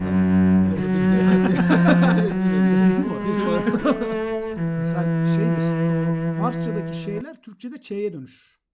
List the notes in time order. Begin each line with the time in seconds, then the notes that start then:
0.00 F#2
0.78 F#3
1.52 F3
2.30 F#3
3.02 G#3
3.82 A3
4.56 E3